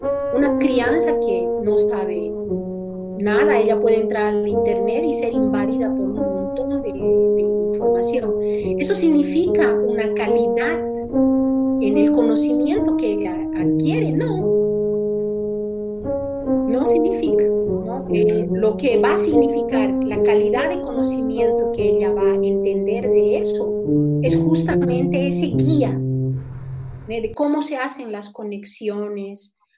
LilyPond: \new Staff \with { instrumentName = "tuba" } { \time 4/4 \tempo 4 = 73 cis'8 c'8 ais4 gis4 fis4 | gis4. ais4 c'4 cis'8~ | cis'8 gis4 ais8 gis8 fis4 gis8~ | gis8 ais4 c'4 d'4 dis'8~ |
dis'8 dis4 gis2 cis'8 | c'8 ais8 gis8 fis8 f8 fis8 gis8 ais8 | c'8 gis8 cis'8 c'8 ais8 gis8 g4 | gis4 d8 e8 f4 c4 | }